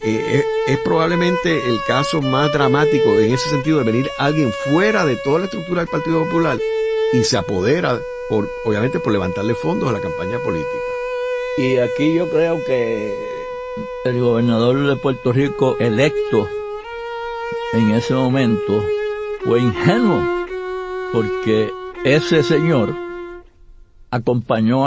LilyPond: \new Staff \with { instrumentName = "violin" } { \time 4/4 \tempo 4 = 82 a'4. b'8 cis''4 d''8 a'8~ | a'8 b'8 cis''2. | b'4 a'4 b'2~ | b'1~ |
b'1~ | b'4 gis'2 ais'4~ | ais'4 gis'4. fis'8 f'4 | fis'2 f'2 | }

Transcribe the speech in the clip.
eh, es probablemente el caso más dramático en ese sentido de venir alguien fuera de toda la estructura del Partido Popular y se apodera, por, obviamente, por levantarle fondos a la campaña política. Y aquí yo creo que el gobernador de Puerto Rico electo en ese momento fue ingenuo, porque ese señor acompañó